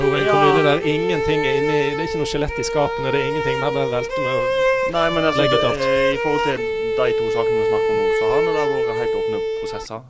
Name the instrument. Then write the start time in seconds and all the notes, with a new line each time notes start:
violin
0.00 G4
0.80 A4
2.47 A#4
4.09 C5
4.94 D5
5.77 C5
6.13 A#4
6.56 A4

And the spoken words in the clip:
Hun er en ja. kommune der ingenting er inni Det er ikke noe skjelett i skapene. Det er ingenting. Vi bare velter med å Nei, men altså, legge ut alt. Uh, I forhold til de to sakene vi snakker om nå, så har det vært helt åpne prosesser.